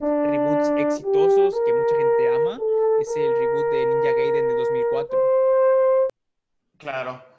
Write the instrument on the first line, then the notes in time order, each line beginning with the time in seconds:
horn
0.00 D4
1.02 G4
1.52 A#4
2.57 A4
3.06 A#4
5.09 C5